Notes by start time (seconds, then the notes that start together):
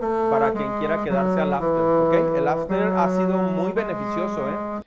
0.00 A3
0.54 G#3
1.09 F#3
1.58 E3
2.68 F#3
3.75 G#3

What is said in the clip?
para quien quiera quedarse al after. ¿Ok? El after ha sido muy beneficioso, ¿eh?